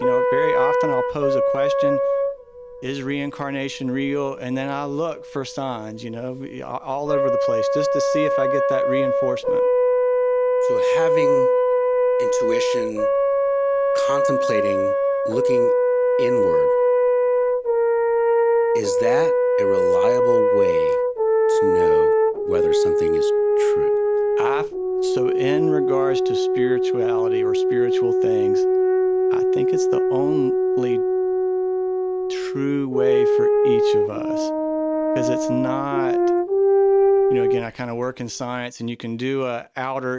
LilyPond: \new Staff \with { instrumentName = "horn" } { \time 4/4 \tempo 4 = 51 b'4 cis''4 b'2~ | b'2 cis''2 | b'2. cis''4~ | cis''4 b'2 ais'4 |
b'2 a'4 gis'4~ | gis'4 fis'2.~ | fis'1 | gis'4 dis'4. f'8 g'4 | }